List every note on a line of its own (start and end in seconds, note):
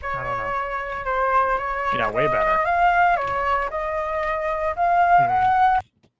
0.02 1.05 C#5
1.05 1.58 C5
1.58 2.10 C#5
2.13 2.65 D#5
2.65 3.16 F5
3.16 3.69 C#5
3.70 4.75 D#5
4.76 5.27 F5
5.27 5.79 F#5